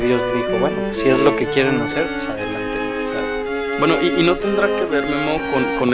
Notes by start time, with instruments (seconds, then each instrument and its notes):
0.00 cello B3, viola F#4, violin B4 D5
0.48 cello F#3, violin A4
0.70 cello G3
0.94 cello A3, viola E4, violin C#5
1.39 cello D3, viola D4, violin F#5
1.94 cello C#4
2.35 cello C4, viola D#4, violin G#4 G#5
3.08 violin F#5
3.45 cello C#4, viola C#4, violin F5
4.39 viola G#3, cello C4, violin D#5
4.87 cello C#4, viola C#4, violin F5
5.35 cello A#3, violin A#4 G5